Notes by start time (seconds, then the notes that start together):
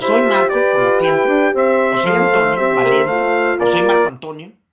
0.00 E4 G4 C5 E5
0.24 F4
0.49 G4 B4 D5
0.76 F4
1.03 E4 G5
1.27 D4
1.53 C4 C5 E5
2.05 F3 A4 F5
2.31 A3
2.56 C4 G4 E5
2.83 A#3
3.06 A3 F4 F5
3.58 A#3 A#4 D5